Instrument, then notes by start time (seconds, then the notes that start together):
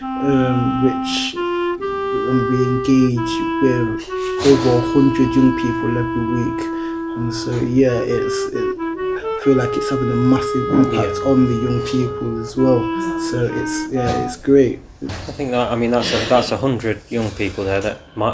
clarinet
0.01 C4
1.33 F4
1.78 G4
3.13 E4
4.06 F#4
4.47 E4
7.85 F#4
8.07 G4
8.51 F#4
8.75 E4
8.95 F#4
9.20 A4
9.40 G#4
12.54 E4
13.45 D#4
13.90 B3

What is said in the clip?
um, which and we engage with over 100 young people every week. And so, yeah, it's, it, I feel like it's having a massive impact yeah. on the young people as well. So it's, yeah, it's great. I think that, I mean, that's a, that's a hundred young people there that might